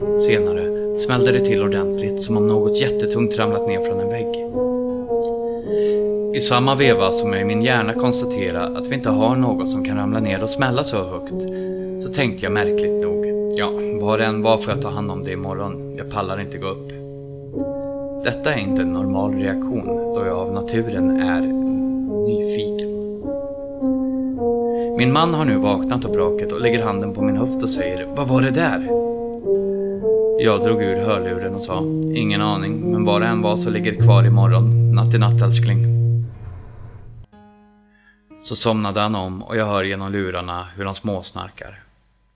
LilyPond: \new Staff \with { instrumentName = "tuba" } { \time 4/4 \tempo 4 = 53 gis4 g4 gis4 ais4 | b8 ais8 gis4 ais4 b4 | c'4 cis'4 fis4 gis4~ | gis4 cis2~ cis8 cis'8~ |
cis'8 c'4 ais4 c'4 gis8~ | gis8 cis'8 c'8 ais4 c'8 gis8 ais8 | c'8 cis'8 c'8 ais8 g8 a8 ais4 | dis4 f4 ais,2 | }